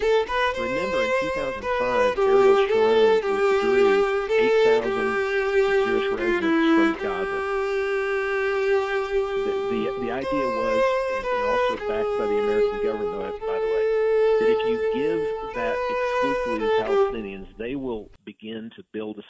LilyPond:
\new Staff \with { instrumentName = "violin" } { \time 4/4 \tempo 4 = 112 a'8 b'8 c''2 b'4 | g'4 a'4 g'2 | a'4 g'2~ g'8 f'8 | e'4 g'2.~ |
g'2. c''4~ | c''4 b'4 gis'2~ | gis'4 a'2.~ | a'4 b'2 a'8 g'8 | }